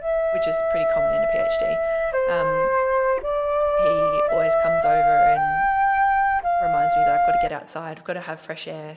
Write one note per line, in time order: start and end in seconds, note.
0.00 2.12 E5
2.12 3.19 C5
3.22 4.28 D5
4.28 4.82 E5
4.82 5.35 F5
5.35 6.42 G5
6.42 7.50 F5